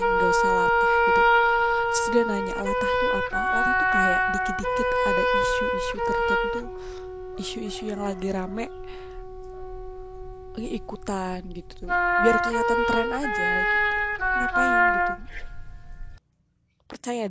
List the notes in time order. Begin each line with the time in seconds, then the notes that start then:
0.00 A#4
2.64 B4
3.31 F#4
4.62 B4
5.96 A#4
6.61 F#4
11.87 F4
12.51 A#4
13.22 G#4
14.19 F#4
14.52 F4